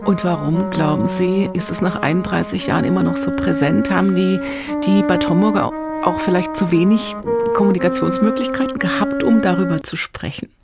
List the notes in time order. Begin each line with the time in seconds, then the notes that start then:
0.00 G#3
0.52 F#3
1.55 G#3
2.57 C#4
4.66 D4
5.68 D#4
6.71 G#3
7.24 A#3
7.76 C4
8.76 C#4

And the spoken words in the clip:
Und warum, glauben Sie, ist es nach 31 Jahren immer noch so präsent? Haben die, die Bad Homburger auch vielleicht zu wenig Kommunikationsmöglichkeiten gehabt, um darüber zu sprechen?